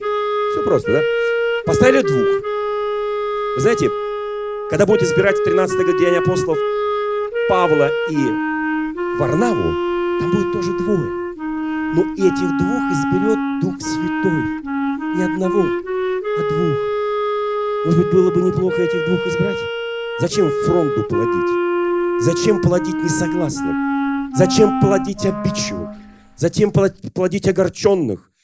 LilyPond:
\new Staff \with { instrumentName = "clarinet" } { \time 4/4 \tempo 4 = 74 gis'4 ais'4 gis'8 g'8 gis'4~ | gis'2 ais'8 gis'8 fis'4 | gis'4 ais'4 dis'4 f'4~ | f'2 dis'4 cis'4~ |
cis'4 dis'4 cis'8 dis'8 f'8 fis'8 | gis'2. ais'4~ | ais'4 gis'4 f'2 | dis'4 cis'4 c'4 gis4 | }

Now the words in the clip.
Все просто, да? Поставили двух. Вы знаете, когда будет избирать в 13 Деяние апостолов Павла и Варнаву, там будет тоже двое. Но этих двух изберет Дух Святой. Не одного, а двух. Может быть, было бы неплохо этих двух избрать? Зачем фронту плодить? Зачем плодить несогласных? Зачем плодить обидчивых? Зачем плодить огорченных?